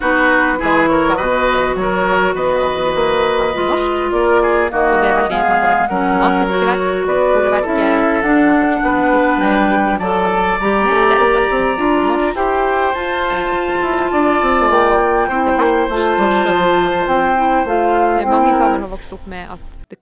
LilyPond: <<
  \new Staff \with { instrumentName = "flute" } { \time 4/4 \tempo 4 = 102 b'4. cis''8 dis''4 cis''4 | dis''2. d''4 | dis''4 f''4 fis''4 cis''4 | d''4 e''4 fis''2 |
g''4 a''4 ais''2~ | ais''4 g''4 a''2~ | a''4 g''2 a''4~ | a''4 g''4 f''4 g''4 | }
  \new Staff \with { instrumentName = "oboe" } { \time 4/4 fis'4 gis'8 ais'8 b'4 ais'4 | b'2. ais'8 gis'8 | fis'4 gis'4 ais'2 | b'4 a'2 b'4~ |
b'4 d''2.~ | d''4 c''2. | d''2 c''2~ | c''2.~ c''8 ais'8 | }
  \new Staff \with { instrumentName = "clarinet" } { \time 4/4 dis'4 e'4 fis'2~ | fis'2 f'2 | ais4 b4 cis'4 fis'4~ | fis'4 e'4 d'2~ |
d'4 a'4 g'2 | f'4 g'4 f'2~ | f'2 e'4 f'4~ | f'4. e'8 f'4 e'4 | }
  \new Staff \with { instrumentName = "bassoon" } { \time 4/4 b4 e4 b,4 fis4 | b4 ais4 gis4 ais4 | dis4 gis4 fis2 | b4 cis'4 d'4 b4 |
g4 fis4 g8 a8 ais8 c'8 | d'4 e'4 f'4. e'8 | d'8 c'8 ais4 c'8 ais8 a8 g8 | f4 c'4 a4 c'4 | }
>>